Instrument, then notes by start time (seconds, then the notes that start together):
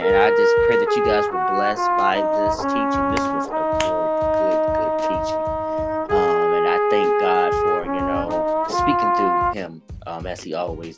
trombone
0.00 A#4
0.87 G#4
1.31 F#4
1.75 F4
2.13 D#4
2.61 C#4
3.51 D#4
6.08 G#4
7.84 C#4
8.26 D#4
8.71 F4